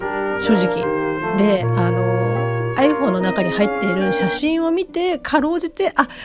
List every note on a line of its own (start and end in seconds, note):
0.00 0.60 G3
0.00 0.41 D4
0.00 0.39 G4
0.00 0.79 A#4
0.42 1.20 A#3
0.42 0.80 D4
0.60 0.80 F3
0.80 1.21 D#3
0.80 1.19 G4
0.80 1.61 C5
1.19 1.58 F3
1.19 1.59 A3
1.19 2.79 F4
1.58 2.78 A#2
1.58 2.79 A#3
1.58 3.19 C#5
2.79 3.19 A#3
2.79 3.18 F4
2.79 3.39 A#4
3.18 3.60 C4
3.18 3.58 D#4
3.18 3.59 D#5
3.39 3.99 G#4
3.59 4.39 C#4
3.59 4.00 C#4
3.59 3.99 F5
4.00 4.39 A#3
4.00 4.39 A#4
4.00 4.39 G5